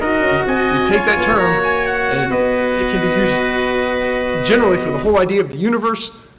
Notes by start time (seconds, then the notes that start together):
0.00 D#4 F#4 A#4 D#5
0.19 C#4
0.46 C4 D#5 G#5
0.90 C#4 F4 C#5
1.16 B3
1.36 A#3 F#4 A#5
1.63 G#5
1.86 F#5
2.29 B3 B4 D#5